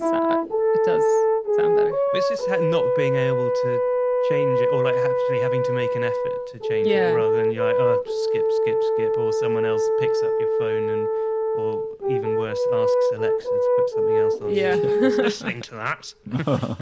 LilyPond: \new Staff \with { instrumentName = "horn" } { \time 4/4 \tempo 4 = 125 e'4 a'2 gis'4 | cis''4 b'2.~ | b'1~ | b'4.~ b'16 a'2 b'16~ |
b'8. a'2.~ a'16~ | a'1~ | a'4 g'8 a'8 b'4. a'8 | b'4 a'4 gis'2 | }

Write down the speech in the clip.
sound, it does sound better. It's just not being able to change it, or like actually having to make an effort to change Yeah. it, rather than you're like, oh, skip, skip, skip, or someone else picks up your phone and, or even worse, asks Alexa to put something else on. Yeah. listening to that.